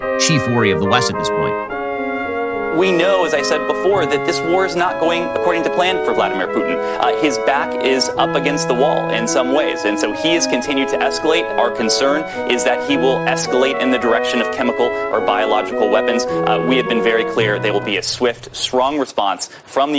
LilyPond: <<
  \new Staff \with { instrumentName = "trumpet" } { \time 4/4 \tempo 4 = 107 dis''4. d''8 c''4 f''4~ | f''4 dis''2 f''4~ | f''8 gis''2 fis''4 e''8 | fis''2~ fis''8 gis''4.~ |
gis''8 fis''8 gis''2.~ | gis''4 fis''2 gis''4 | fis''8 e''8 dis''4 e''4 fis''8 e''8 | dis''4 cis''2 b'4 | }
  \new Staff \with { instrumentName = "horn" } { \time 4/4 c''4 ais'4 gis'2 | ais'2 gis'2~ | gis'8 cis''2 fis'4 b'8~ | b'8 cis''4 b'2~ b'8~ |
b'2 dis''4 gis'4 | cis''2 b'2 | cis''4 b'8 a'8 gis'4 fis'4~ | fis'4 gis'4 fis'8 e'8 dis'4 | }
  \new Staff \with { instrumentName = "trombone" } { \time 4/4 g'4. f'8 dis'4 cis'4~ | cis'2 c'4 cis'4~ | cis'8 e'2 dis'4 e'8~ | e'4. dis'4 e'4.~ |
e'2 dis'4 e'4~ | e'2 dis'4 e'4 | fis'2 e'4 cis'4 | b2 ais4 fis4 | }
  \new Staff \with { instrumentName = "tuba" } { \time 4/4 c'4 g4 gis4 cis'8 c'8 | ais8 gis8 fis4 gis4 cis4 | cis'4 b8 a8 gis8 a8 fis8 gis8~ | gis8 a4 b4 e4.~ |
e8 e'4 dis'8 cis'8 c'8 cis'8 b8 | a8 gis8 a8 fis8 b4 e4 | ais4 b4 cis'4 ais4 | b4 e4 fis4 b,4 | }
>>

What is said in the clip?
chief worry of the West at this point we know, as I said before, that this war is not going according to plan for Vladimir Putin. Uh, his back is up against the wall in some ways. And so he has continued to escalate. Our concern is that he will escalate in the direction of chemical or biological weapons. Uh, we have been very clear there will be a swift, strong response from the